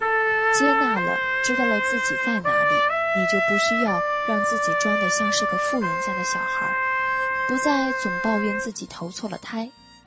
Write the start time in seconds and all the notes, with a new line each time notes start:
0.00 A4
0.95 C5
2.44 D5
2.89 E5
3.86 D5
5.81 C5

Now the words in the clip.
接纳了，知道了自己在哪里，你就不需要让自己装得像是个富人家的小孩儿，不再总抱怨自己投错了胎，